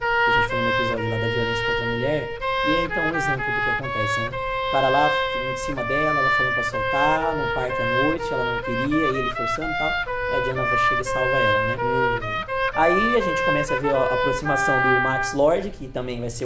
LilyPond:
\new Staff \with { instrumentName = "oboe" } { \time 4/4 \tempo 4 = 125 ais'4 c''4 ais'2~ | ais'4 c''4 gis'8 g'8 gis'4 | cis''4 c''2. | d''2 c''4 ais'4 |
c''4 ais'4 c''8 d''8 dis''8 e''8 | f''4 b'4 d''4 c''4~ | c''8 ais'4 dis''8 c''8 d''4 c''8~ | c''8 b'16 a'16 b'4 g'2 | }